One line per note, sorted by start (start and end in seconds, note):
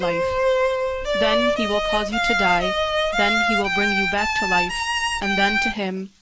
0.00 1.04 C5
1.04 1.56 D5
1.56 2.08 D#5
2.12 2.60 F5
2.60 3.12 D#5
3.12 3.64 F5
3.64 4.16 G5
4.17 4.69 A5
4.69 5.21 A#5
5.22 5.74 G5